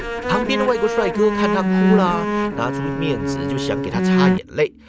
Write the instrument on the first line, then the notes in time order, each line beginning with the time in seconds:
cello
0.00 A#3
0.22 B3
0.45 G#3
0.68 A#3
1.14 G#3
1.59 F#3
2.10 G#3
2.51 C#3
3.93 F#3